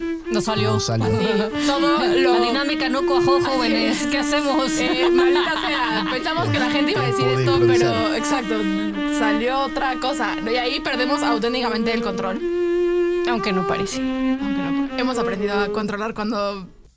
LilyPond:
\new Staff \with { instrumentName = "viola" } { \time 4/4 \tempo 4 = 121 e'8 f'8 g'4 a'4 d'8 e'8 | f'4 dis'4 f'4 dis'4 | d'4 dis'4 f'4 dis'4~ | dis'4 d'4 g'4 f'4 |
dis'8 d'8 dis'4 d'4 dis'4~ | dis'2 d'4 ais4~ | ais4 f'2 g'4 | c'4 cis'4 c'8 ais8 gis4 | }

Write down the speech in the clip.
No salió. No salió. sí, todo lo. La dinámica no cuajó, jóvenes. es. ¿Qué hacemos? Eh, maldita sea, pensamos que la gente iba a decir de esto, improvisar. pero exacto, salió otra cosa. Y ahí perdemos auténticamente el control. Aunque no parece. Aunque no, hemos aprendido a controlar cuando.